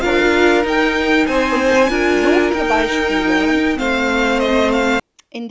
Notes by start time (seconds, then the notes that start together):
0.00 D4 F4 A#4 F5
0.63 D#4 G5
1.26 C4 C5 G#5
1.89 D4 F4 A#4
2.53 D#4 G5
3.74 A3 C4 C5 F5
4.39 D#5
4.72 F5